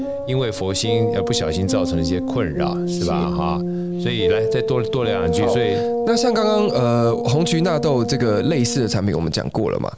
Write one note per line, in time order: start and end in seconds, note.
0.00 0.83 C#4
0.83 1.66 A#3
1.66 2.50 C4
2.54 4.17 F3
4.17 5.00 A3
5.00 8.94 A#3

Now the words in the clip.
因为佛心而不小心造成的一些困扰，是吧？哈。所以来再多多聊两句。所以那像刚刚呃红曲纳豆这个类似的产品，我们讲过了嘛？